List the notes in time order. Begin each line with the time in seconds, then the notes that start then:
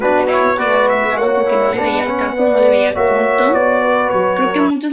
0.00 B3 D4 F#4 B4
0.27 E4 C#5
0.56 F#4 B4 D5
0.88 E5
1.16 A#3 C#5 F#5
1.46 E4
1.75 B3 D4 B4
2.06 C#4
2.36 B3 D5
2.94 A#3 F#4 C#5 E5
3.53 B3 D5
3.82 B4
4.09 F#3 C#5
4.41 A#4
4.56 E4